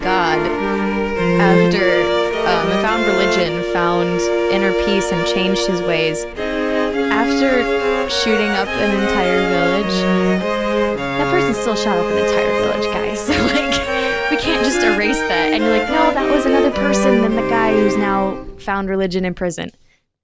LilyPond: <<
  \new Staff \with { instrumentName = "violin" } { \time 4/4 \tempo 4 = 104 ais'2 c''4 d''4 | dis''4 f''4 d''2~ | d''2. dis''4 | f''2 fis''4 gis''8 fis''8 |
f''4 dis''2 f''4 | dis''2. f''4 | g''4 gis''4 g''4 f''4 | dis''4 d''4 c''2 | }
  \new Staff \with { instrumentName = "violin" } { \time 4/4 f'4 g'8 ais'4 a'8 ais'4~ | ais'4 c''4 ais'2~ | ais'2. gis'4~ | gis'4 cis''2 dis''4~ |
dis''8 cis''4. c''4 cis''4 | c''2. cis''4~ | cis''4 dis''8 f''8 ais'4 c''8 d''8 | g'8 a'8 b'4 g'2 | }
  \new Staff \with { instrumentName = "viola" } { \time 4/4 d'2 f'2 | g'4 f'2.~ | f'2. dis'4 | cis'4 gis'4 ais'4 gis'4~ |
gis'4 ais'4 gis'2~ | gis'1 | ais'4 gis'8 f'8 dis'4. d'8 | dis'8 f'8 g'4 dis'2 | }
  \new Staff \with { instrumentName = "cello" } { \time 4/4 ais8 a8 g4 f4 ais4 | a8 g8 a4 ais2~ | ais2. c'4 | cis'4. c'8 ais4 c'4 |
cis'4 fis4 gis4 cis4 | gis2. cis'4 | c'8 ais8 c'8 d'8 dis'4 a8 b8 | c'4 g4 c2 | }
>>